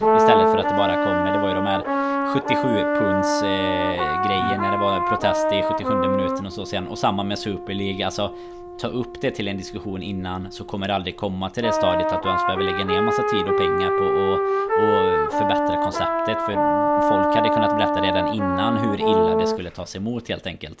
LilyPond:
\new Staff \with { instrumentName = "trombone" } { \time 4/4 \tempo 4 = 98 a4 d'2 cis'4 | d'2~ d'8 fis'4 f'8~ | f'8 dis'4 c'4 f'4.~ | f'1~ |
f'2. dis'4 | f'8 g'8 gis'4 g'2 | a'4 d'4 e'4 d'4~ | d'2 cis'4 a4 | }